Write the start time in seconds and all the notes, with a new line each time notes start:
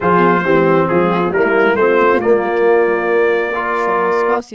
0.00 F3 F4 G#4 C5
0.44 E3 C4 G4
0.88 F3 F4 G#4
1.30 G3 A#3 E4 A#4
1.75 A3 C4 F4 C5
2.20 A#3 D5
3.54 F4 A#4